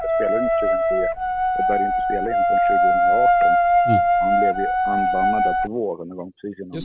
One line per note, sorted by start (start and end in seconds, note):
0.00 1.13 E5
1.14 2.26 F#5
2.26 4.52 F5
4.52 5.65 F#5